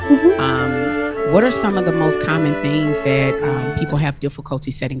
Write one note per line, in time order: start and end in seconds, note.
0.00 0.57 C#4
0.00 0.58 E4
0.00 1.40 A4
0.00 0.28 A5
0.29 0.57 G5
0.57 1.13 D4
0.57 1.14 F5
1.13 1.70 A3
1.13 1.69 C#4
1.13 1.71 E5
1.40 1.68 G4
1.70 1.98 B3
1.70 2.81 D4
1.70 2.26 F#4
1.70 2.27 D5
2.01 2.27 A3
2.26 2.83 G3
2.26 2.83 B4
2.26 3.40 E5
2.81 3.38 A3
2.81 3.37 C#4
2.81 3.99 A4
3.38 3.95 D3
3.38 3.96 A3
3.38 3.97 F#5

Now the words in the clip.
Mm-hmm. Um, what are some of the most common things that um, people have difficulty setting